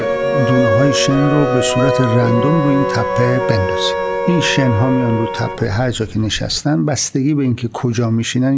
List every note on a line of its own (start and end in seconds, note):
0.00 1.11 A#3
0.00 5.57 F#4
0.00 1.10 C#5
0.00 1.66 C#5
1.10 2.22 B3
1.10 2.21 D#5
1.66 3.33 B4
2.25 5.58 F#3
2.25 5.58 C#5
3.37 5.59 A#4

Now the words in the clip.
دونه های شن رو به صورت رندوم رو این تپه بندازید. این شن ها میان رو تپه هر جا که نشستن بستگی به اینکه کجا میشینن